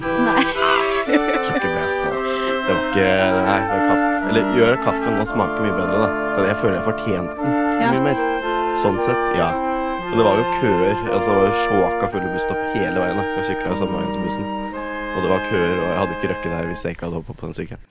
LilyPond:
<<
  \new Staff \with { instrumentName = "flute" } { \time 4/4 \tempo 4 = 114 b'4 e''4 fis''4 g''4 | e''4. f''8 g''4 f''4 | e''2 d''2~ | d''2 f''4 g''4 |
a''4 g''2 a''4~ | a''4 f''2 g''4~ | g''2 ais''2 | gis''1 | }
  \new Staff \with { instrumentName = "oboe" } { \time 4/4 g'4 b'8 cis''8 d''2 | c''2 ais'8 a'4. | ais'4 a'8 g'8 f'2~ | f'2 a'4 c''4~ |
c''4 d''4 c''2~ | c''4 d''2 ais'4~ | ais'1 | c''1 | }
  \new Staff \with { instrumentName = "clarinet" } { \time 4/4 e'4 g'4 a'4 g'4~ | g'4 dis'4 e'4 d'4~ | d'4 cis'4 a2~ | a2 d'4 e'4 |
f'2 e'4 f'4~ | f'2. dis'4~ | dis'1~ | dis'1 | }
  \new Staff \with { instrumentName = "bassoon" } { \time 4/4 e4 e'4 d'8 c'8 b4 | c'2 cis'4 d'4 | g4 a4 d2~ | d2 d'4 c'8 ais8 |
a4 ais4 c'4 f4~ | f4 ais2 dis4~ | dis2 g2 | gis1 | }
>>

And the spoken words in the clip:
Nei. jeg tror ikke det, altså. Det var ikke Nei, den kaff... Eller gjør kaffen nå smake mye bedre, da. Jeg føler jeg fortjente den Ja. mye mer. Sånn sett, ja. Men det var jo køer. Altså, det var jo sjåka fulle busstopp hele veien. da For jeg sykla jo samme veien som bussen. Og det var køer, og jeg hadde jo ikke røkket det her hvis jeg ikke hadde hoppa på den sykkelen.